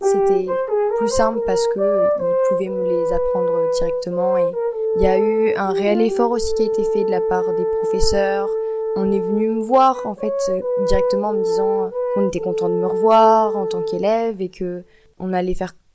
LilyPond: \new Staff \with { instrumentName = "horn" } { \time 4/4 \tempo 4 = 136 g'4 c''8 gis'8 ais'8 c''8 ais'4 | d''4 c''4 b'2~ | b'4~ b'16 c''4 ais'8 a'4~ a'16~ | a'8. g'8 f'8 g'8 a'4.~ a'16~ |
a'1~ | a'2~ a'8 b'8 cis''4 | b'4. a'4. b'4 | a'1 | }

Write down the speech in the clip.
C'était plus simple parce que il pouvait me les apprendre directement et il y a eu un réel effort aussi qui a été fait de la part des professeurs. On est venu me voir en fait directement en me disant qu'on était content de me revoir en tant qu'élève et que on allait faire